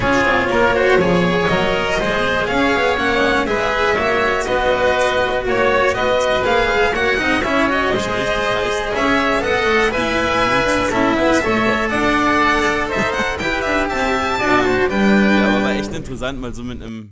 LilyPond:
<<
  \new Staff \with { instrumentName = "violin" } { \time 4/4 \tempo 4 = 121 cis''2. dis''4~ | dis''4 f''4 fis''4 e''4~ | e''4 dis''2 cis''4 | dis''4 f''4 fis''4 e''8 dis''8~ |
dis''2 e''4 fis''4 | gis''2 e''2 | fis''2 e''8 fis''8 g''8 e''8 | a''2 g''2 | }
  \new Staff \with { instrumentName = "oboe" } { \time 4/4 gis'4 ais'8 c''8 cis''2 | c''4 cis''2 b'4 | cis''4 b'2 cis''4 | b'2 cis''8 dis''8 cis''4 |
c''2 cis''4 dis''4 | e''2 a'8 b'8 cis''4 | d''2 c''4 b'4 | e''4 d''8 c''8 b'2 | }
  \new Staff \with { instrumentName = "cello" } { \time 4/4 f'4. fis'8 gis'4 ais'4 | gis'2 cis'4 gis'4 | fis'1~ | fis'4 gis'4 fis'8 dis'8 e'8 fis'8 |
gis'2. a'4 | b'2 e'4 a'4~ | a'2. g'4~ | g'4 fis'4 d'2 | }
  \new Staff \with { instrumentName = "double bass" } { \time 4/4 cis'8 c'8 ais4 f4 fis4 | gis4 cis'8 b8 ais4 gis4 | ais4 b2 ais4 | b4 ais8 gis8 ais8 c'8 cis'4 |
gis2 cis'4 b8 a8 | e'4. d'8 cis'8 b8 a4 | d'2 dis'4 e'8 d'8 | c'4 d'4 g2 | }
>>